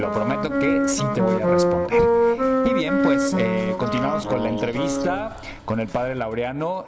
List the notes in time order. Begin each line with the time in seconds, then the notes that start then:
0.00 G#3
0.47 C#4
0.97 G#3
1.17 F#3
1.41 F3
1.89 A#3
2.36 C4
2.85 C#4
3.31 F#3
3.79 G#3
4.23 G#2
4.73 C#3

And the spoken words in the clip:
lo prometo que sí te voy a responder. Y bien, pues eh, continuamos con la entrevista con el padre Laureano.